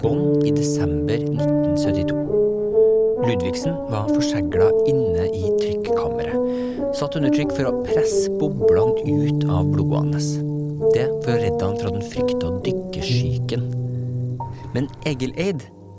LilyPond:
\new Staff \with { instrumentName = "tuba" } { \time 4/4 \tempo 4 = 133 d2. d'4~ | d'4 gis4 a4 b4 | cis'4 d'4 a2 | gis4 ais4 b4 cis'4 |
d'8 cis'8 b8 a8 g4 a4 | d1 | a4 ais2 b4 | fis4 b,2. | }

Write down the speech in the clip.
Bonn i desember 1972. Ludvigsen var forsegla inne i trykkammeret. Satt under trykk for å presse boblene ut av blodet hans. Det for å redde han fra den frykta dykkersyken. Men Egil Eid,